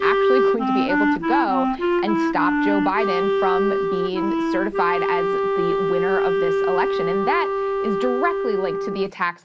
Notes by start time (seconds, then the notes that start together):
0.00 G4
0.58 C4
0.87 D4
1.20 E4
1.46 C4
1.78 F4
2.04 E4
2.33 D4
2.93 G4
4.11 E4
4.71 G4